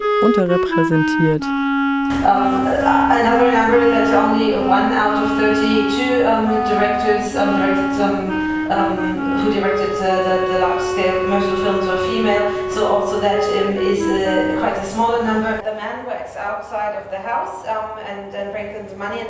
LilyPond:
\new Staff \with { instrumentName = "clarinet" } { \time 4/4 \tempo 4 = 131 gis'4 fis'8 e'8 dis'4 cis'4~ | cis'4 c'4 cis'4 c'4 | cis'2 c'4 cis'4~ | cis'2 b2 |
cis'2 dis'4 e'8 dis'8 | cis'4 gis'4 fis'2~ | fis'1~ | fis'4 gis'4 fis'8 e'8 dis'4 | }